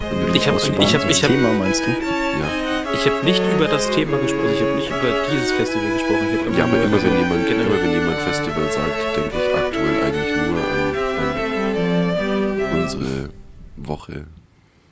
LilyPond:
<<
  \new Staff \with { instrumentName = "violin" } { \time 4/4 \tempo 4 = 148 dis''2 e''4 fis''4 | gis''4 a''4 gis''8 fis''8 e''4 | dis''2 cis''2 | e''4 fis''4 gis''2 |
g''2. fis''4~ | fis''4 e''2 d''4 | e''4 fis''4 g''4 e''4~ | e''4 d''2 e''4 | }
  \new Staff \with { instrumentName = "violin" } { \time 4/4 c''2 cis''4 b'4~ | b'4 cis''4 dis''4 cis''4~ | cis''4 c''4 gis'2 | cis''4. b'2~ b'8 |
cis''4 b'4 a'2 | d''4 cis''2 b'4 | a'2 g'2 | a'2 g'2 | }
  \new Staff \with { instrumentName = "viola" } { \time 4/4 gis'2. fis'4 | e'2 dis'4 gis'4 | a'4 gis'8 fis'8 e'2 | gis'4 fis'4 e'2~ |
e'4 d'4 e'4 d'4 | a'2. fis'4 | e'4 d'2 c'4~ | c'2 b4 g4 | }
  \new Staff \with { instrumentName = "cello" } { \time 4/4 gis2 cis'4 dis'4 | e'8 dis'8 cis'4 c'4 cis'4 | fis4 gis4 cis2 | cis'4 dis'4 e'2 |
cis'4 b4 cis'4 d'4 | d4 a2 b4 | cis'4 d'4 b4 c'8 b8 | a8 g8 f4 g4 c4 | }
>>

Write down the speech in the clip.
Ich hab- eigentlich- ich hab- ich hab- Thema meinst du? Ja, Ich habe nicht über das Thema gesprochen, also ich habe nicht über dieses Festival gesprochen. Ja, aber nur, immer, also wenn jemand, generell- immer wenn jemand Festival sagt, denke ich aktuell eigentlich nur an, an unsere Woche